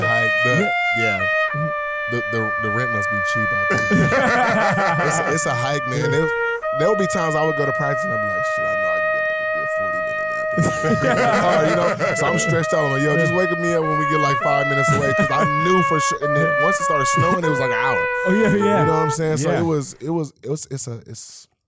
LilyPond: \new Staff \with { instrumentName = "trumpet" } { \time 4/4 \tempo 4 = 100 dis''4 f''4 dis''8 d''4.~ | d''1~ | d''2 ais'4 dis''4~ | dis''1~ |
dis''1 | e''4 dis''2 cis''4 | e''4 dis''8 cis''4. d''4 | cis''4 b'2 a'4 | }